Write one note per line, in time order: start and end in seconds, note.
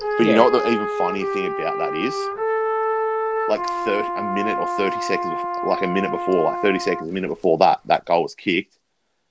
0.00 1.18 G#4
1.18 2.36 G4
2.36 3.53 A4
3.55 7.07 F4